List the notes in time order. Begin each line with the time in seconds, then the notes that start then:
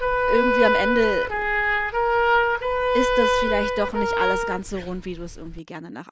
0.00 B4
1.29 G#4
1.92 A#4
2.60 B4
3.93 A#4